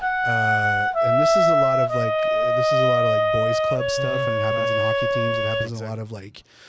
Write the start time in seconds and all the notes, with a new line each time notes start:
0.00 F#5
0.94 E5
1.88 D#5
3.77 C#5